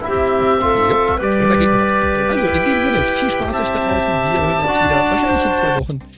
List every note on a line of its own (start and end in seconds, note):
0.00 0.58 E4
0.00 1.20 E5
0.07 1.19 C4
0.07 0.62 G4
0.60 1.18 F4
0.60 1.16 A4
1.16 2.34 G3
1.16 4.65 G4
1.16 3.47 B4
1.16 2.36 D5
2.34 3.48 E4
2.34 3.51 G5
3.48 4.63 C4
3.48 4.62 E5
3.48 5.79 A5
4.62 5.79 D4
4.62 5.79 F#4
4.62 5.20 D5
5.24 5.79 C5